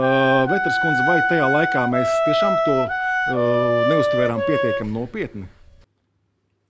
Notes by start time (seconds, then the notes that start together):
0.00 G5
0.46 F#5
1.91 E5
2.87 F#5
3.34 D5
4.35 C#5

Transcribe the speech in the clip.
Veters kundze, vai tajā laikā mēs tiešām to neustvērām pietiekami nopietni?